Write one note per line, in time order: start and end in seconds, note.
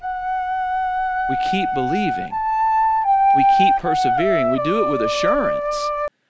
0.00 2.28 F#5
2.30 3.03 A5
3.03 3.79 G5
3.82 4.18 F#5
4.18 4.56 E5
4.56 6.08 D5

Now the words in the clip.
We keep believing, we keep persevering, we do it with assurance.